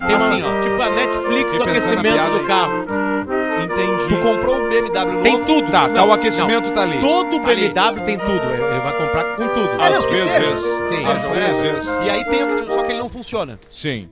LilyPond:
<<
  \new Staff \with { instrumentName = "trumpet" } { \time 4/4 \tempo 4 = 147 f''4 dis''2 d''4 | dis''4 d''4 c''4 ais'4 | dis''4 d''4 c''4 d''4 | f''1~ |
f''2. g''8 f''8 | ais''4 f''2 g''4 | dis''2 d''4 dis''4~ | dis''4 f''2 dis''4 | }
  \new Staff \with { instrumentName = "saxophone" } { \time 4/4 a'4 ais'4 c''4. ais'8~ | ais'8 a'8 ais'4 a'4 ais'4 | g'8 a'8 ais'4 c''4 ais'4~ | ais'1~ |
ais'1 | dis''4 d''2. | c''2 ais'4. gis'8 | g'4 c''4 ais'8 gis'8 g'4 | }
  \new Staff \with { instrumentName = "clarinet" } { \time 4/4 c'4 g'4 f'2 | dis'4 f'4. dis'8 d'4 | dis'4 f'2. | d'1~ |
d'1 | ais'2. g'4~ | g'4 f'2 ais4 | dis'2 d'4 ais4 | }
  \new Staff \with { instrumentName = "bassoon" } { \time 4/4 f4 g4 a4 ais4 | c'4 d'8 dis'8 f'8 f8 g4 | c'4 ais4 a4 ais4~ | ais1~ |
ais2. dis8 f8 | g8 a8 ais2 b4 | c'8 ais8 a4 ais8 gis8 g8 f8 | dis4 gis4 ais4 dis4 | }
>>